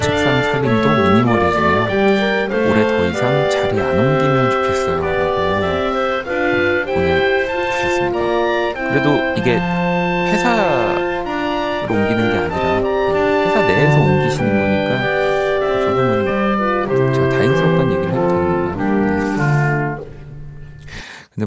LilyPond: <<
  \new Staff \with { instrumentName = "oboe" } { \time 4/4 \tempo 4 = 96 f''4 e''4 d''4 g''4 | f''2 e''2 | d''4 e''4 f''4 g''4 | a''4 ais''4 g''4 a''4~ |
a''2 ais''4 g''4 | a''8 ais''8 a''2 g''4~ | g''4 e''4 d''4 c''4~ | c''4 a'4 g'4 f'4 | }
  \new Staff \with { instrumentName = "clarinet" } { \time 4/4 d''4 cis''4 d''2 | c''4 d''4 c''2 | d''4. c''8 b'4 c''4~ | c''4 d''4 c''2~ |
c''2 d''4 ais'4 | dis''8 d''2 c''8 b'4 | d''4. c''4 b'8 g'4~ | g'4 f'4 d'2 | }
  \new Staff \with { instrumentName = "horn" } { \time 4/4 a'4. g'8 f'8 fis'8 g'8 ais'8 | a'4 g'2.~ | g'2 f'4 g'4 | f'2 e'4 f'4~ |
f'2. dis'8 f'8 | g'2 fis'4 d'4 | g'2~ g'8 f'8 e'4 | c'2 ais4 a4 | }
  \new Staff \with { instrumentName = "double bass" } { \time 4/4 d'4 a4 ais8 a8 g4 | a4 b4 c'2 | b4 c'4 d'4 e'4 | f'4 ais4 c'4 f4~ |
f4 f'4 d'4 dis'8 d'8 | c'4 d'4 d4 g4 | b4 c'4 g4 c4 | e4 f4 g4 d4 | }
>>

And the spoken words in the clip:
책상 살림도 미니멀해지네요. 올해 더 이상 자리 안 옮기면 좋겠어요. 라고 어, 보내주셨습니다. 그래도 이게 회사로 옮기는 게 아니라 그 회사 내에서 옮기시는 거니까 뭐 조금은 제가 다행스럽다는 얘기를 해도 되는 건가요? 네. 근데